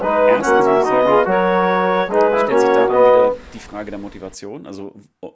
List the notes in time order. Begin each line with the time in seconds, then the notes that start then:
0.00 G#3 D#4 B4
0.39 A#3 C#4 F#4 F#5
0.65 E5
0.83 B3 D#4 D#5
1.06 F4 G#4
1.25 F#3 F#4 A#4 C#5
2.07 G#3 D#4 G#4 B4
2.32 E4
2.48 A#3 C#4 F#4 C#5
2.88 B3 D#5